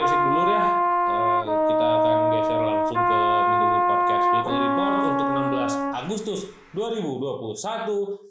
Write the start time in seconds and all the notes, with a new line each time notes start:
0.00 F4
1.46 D#4
2.94 F4
4.48 C#4